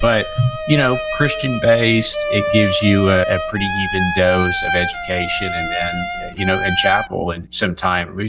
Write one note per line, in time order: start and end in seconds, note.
0.00 2.10 D#5
2.12 2.81 D5
2.81 3.52 D#5
3.54 4.23 G#5
4.23 4.92 G5
4.92 6.33 F5
6.37 7.07 G5